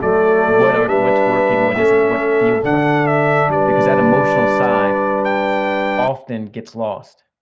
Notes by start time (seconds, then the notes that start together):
0.00 F#3 A3 A4 D5
0.86 G3 D4 B4 E5
1.75 A3 C#4 A4
2.61 D3 D4 F#5
3.06 E5
3.48 G3 B4 D5
5.24 G5